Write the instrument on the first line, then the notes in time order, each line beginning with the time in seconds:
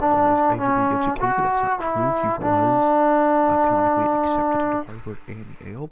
trombone
0.00 D4
0.57 C#4
1.20 F#4
1.79 E4
2.41 D4